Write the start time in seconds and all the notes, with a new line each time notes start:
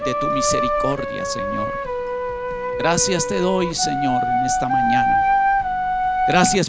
0.00 D5
0.95 C#5
1.85 B4
3.75 F#5
4.68 G5
5.62 F#5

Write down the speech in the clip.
de tu misericordia, Señor. Gracias te doy, Señor, en esta mañana. Gracias